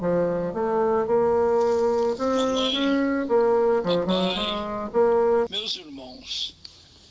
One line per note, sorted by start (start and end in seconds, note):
0.00 0.53 F3
0.53 1.07 A3
1.07 2.16 A#3
2.18 2.72 C4
2.72 3.26 C#4
3.28 3.83 A#3
3.83 4.05 F3
4.05 4.33 F#3
4.35 4.89 G#3
4.92 5.47 A#3